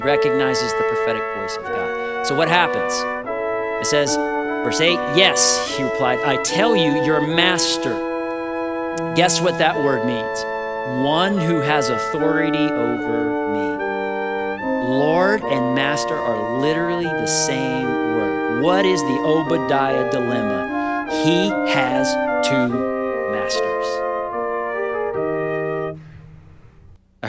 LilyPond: <<
  \new Staff \with { instrumentName = "trumpet" } { \time 4/4 \tempo 4 = 74 e''2 fis''4 d''4 | e''4 fis''4 d''4 e''4 | a''4 gis''2. | a''2 e''4 fis''4~ |
fis''4 g''4 a''4 ais''4~ | ais''4 g''2 ais''4~ | ais''8 gis''4. g''8 f''8 g''8 f''8 | dis''2 d''4 dis''4 | }
  \new Staff \with { instrumentName = "horn" } { \time 4/4 cis''2. b'4 | a'2 b'4 a'4 | b'1 | cis''2. d''4 |
a'4 ais'4 c''4 d''4~ | d''4 ais'2. | dis''8 d''8 dis''8 f''8 ais'8 c''8 d''4 | c''2 ais'2 | }
  \new Staff \with { instrumentName = "trombone" } { \time 4/4 a'2 fis'2 | e'4 d'8 e'8 fis'4 e'4 | b4 e'2.~ | e'2 a'2 |
d'2 dis'4 f'4~ | f'4 dis'4 g'4 f'4 | g'4. f'8 dis'4 d'4 | g'4 f'4. g'16 gis'16 g'4 | }
  \new Staff \with { instrumentName = "tuba" } { \time 4/4 a2 ais4 b4 | cis'4 d'4 b4 cis'4 | dis'4 e'2 e4 | a2. d'4~ |
d'4 g4 c'4 ais4~ | ais4 dis4 dis'4 d'4 | c'8 ais8 c'8 d'8 dis'8 d'8 c'8 b8 | c'8 ais8 a4 ais4 dis4 | }
>>